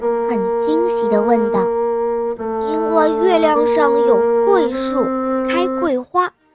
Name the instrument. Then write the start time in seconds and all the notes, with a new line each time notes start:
bassoon
0.00 A#3
2.37 A3
3.53 A#3
4.70 C4